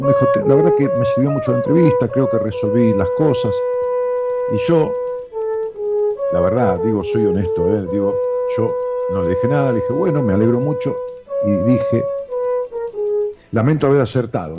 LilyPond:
\new Staff \with { instrumentName = "horn" } { \time 4/4 \tempo 4 = 144 cis''4 gis'4 cis''4 dis''8 cis''8 | b'4 cis''4 b'2~ | b'1~ | b'8. a'4 gis'4 cis''4 b'16~ |
b'16 a'8 gis'4 a'4 b'4~ b'16~ | b'1~ | b'2. cis''4~ | cis''4. b'4 ais'8 gis'4 | }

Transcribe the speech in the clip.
me dijo, "Te- la verdad que me sirvió mucho la entrevista, creo que resolví las cosas. Y yo, la verdad, digo, soy honesto, ¿eh? digo, yo no le dije nada, le dije, bueno, me alegro mucho, y dije, lamento haber acertado,